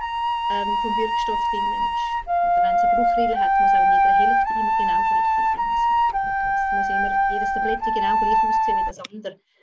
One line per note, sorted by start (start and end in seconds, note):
0.00 2.22 A#5
2.26 3.34 F5
3.34 4.44 G5
4.44 5.56 A5
5.56 6.12 A#5
6.13 7.79 G5
7.79 8.90 A5